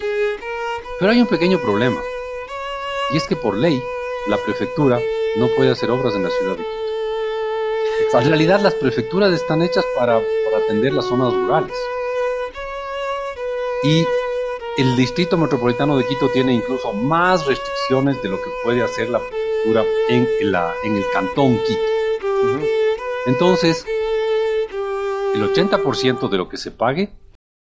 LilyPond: \new Staff \with { instrumentName = "violin" } { \time 4/4 \tempo 4 = 73 gis'8 ais'8 b'2 cis''4 | b'2 a'4 b'4 | a'2.~ a'16 b'8.~ | b'16 a'4 fis'4 b'4 cis''8.~ |
cis''16 b'4. ais'8 b'4.~ b'16~ | b'4 cis''4 b'4. a'8~ | a'4 b'4 a'4 g'8 a'8 | b'4 a'4 g'2 | }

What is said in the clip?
Pero hay un pequeño problema, y es que por ley, la prefectura no puede hacer obras en la ciudad de Quito. En realidad, las prefecturas están hechas para, para atender las zonas rurales. Y el distrito metropolitano de Quito tiene incluso más restricciones de lo que puede hacer la prefectura en, la, en el cantón Quito. Entonces, el 80% de lo que se pague